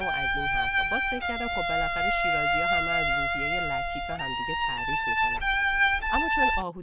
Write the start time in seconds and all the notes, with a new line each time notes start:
0.00 G5
1.20 F5
4.18 A#5
4.77 A5
5.40 G5
6.01 A5